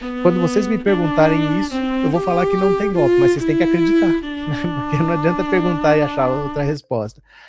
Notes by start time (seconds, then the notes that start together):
0.01 B3
0.86 D4
1.70 C4
2.14 G4
2.95 F4
3.40 E4
4.22 D4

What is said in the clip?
Quando vocês me perguntarem isso, eu vou falar que não tem golpe, mas vocês têm que acreditar, né? porque não adianta perguntar e achar outra resposta.